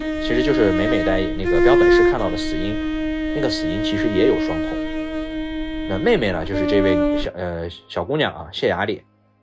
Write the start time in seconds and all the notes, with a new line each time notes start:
0.00 D#4
1.44 F4
2.17 D#4
6.51 D4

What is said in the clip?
其实就是美美在那个标本室看到的死因，那个死因其实也有双瞳。那妹妹呢，就是这位小呃小姑娘啊，谢雅丽，